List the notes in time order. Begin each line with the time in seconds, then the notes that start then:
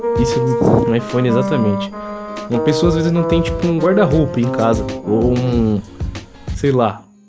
0.00 A#3
0.97 G#3
1.26 G3
1.91 G#3
2.50 D#3
3.12 E3
3.77 F3
4.39 C3
5.01 F2